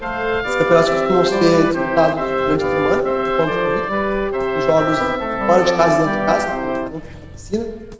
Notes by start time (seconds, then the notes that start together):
0.00 A3 A4 C5 F5
0.43 B3 G4 D5
0.86 C4 E5
1.11 C5
1.30 G3 D5
1.52 B4
1.72 C3 E4 G4 C5
2.15 C4 G4 C5 E5
2.58 B3 D5 F5
3.02 C4 C5 E5
3.45 F3 A4 D5
3.88 G3 G4 B4
4.31 C3 C5 E5
4.75 C4 G4
4.97 B3
5.19 A3 A4
5.38 G3
5.61 F3 D5
6.04 G3 B3 G4
6.46 C3 E4 C5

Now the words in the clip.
Esses campeonatos costumam ser disputados durante a semana, em pontos corridos, em jogos fora de casa e dentro de casa, então cada um tem sua piscina.